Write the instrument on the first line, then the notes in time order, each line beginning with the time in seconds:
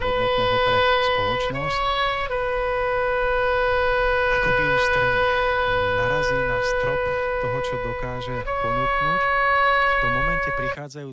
oboe
0.00 B4
1.53 C#5
2.29 B4
8.45 C#5